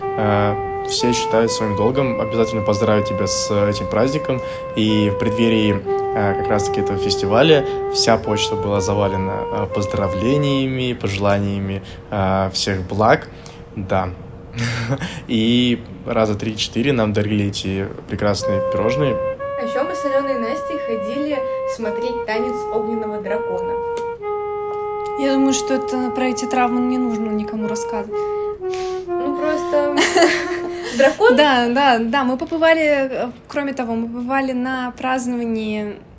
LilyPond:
\new Staff \with { instrumentName = "saxophone" } { \time 4/4 \tempo 4 = 62 g'4 a'8 b'8 c''2~ | c''4 b'4 g'2~ | g'8 a'8 ais'4 c''4 ais'4~ | ais'1~ |
ais'2. c''4 | cis''2 c''8 ais'8 gis'4 | ais'4 gis'2.~ | gis'8 ais'8 gis'8 fis'8 f'2 | }